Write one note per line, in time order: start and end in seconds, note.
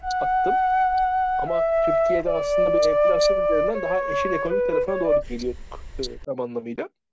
0.00 1.46 F#5
1.46 2.21 E5
2.24 3.73 D5
3.73 4.48 C#5
4.48 4.85 B4
4.85 5.04 C#5
5.04 5.23 D5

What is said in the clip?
attım. Ama Türkiye'de aslında bir enflasyon üzerinden daha eşit ekonomik tarafına doğru geliyorduk e, tam anlamıyla.